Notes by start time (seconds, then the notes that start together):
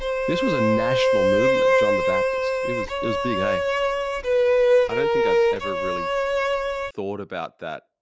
0.00 C5
2.88 C#5
4.23 B4
4.89 A#4
5.60 C#5